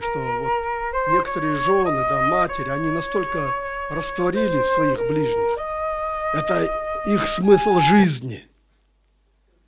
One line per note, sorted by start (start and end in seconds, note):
0.00 0.93 A#4
0.93 1.23 C5
1.24 1.84 C#5
1.84 2.46 D#5
2.48 4.33 C#5
4.34 4.96 C5
4.96 5.56 A#4
5.56 7.41 D#5
7.42 8.04 G#5